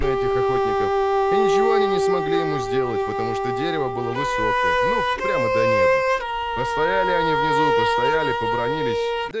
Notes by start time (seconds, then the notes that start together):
0.01 G4
4.14 B4
5.19 C5
6.20 A#4